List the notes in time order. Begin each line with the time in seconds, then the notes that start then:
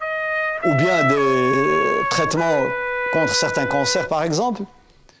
0.00 D#5
0.61 E5
1.16 C#5
2.35 B4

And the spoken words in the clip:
ou bien des euh, traitements contre certains cancers par exemple,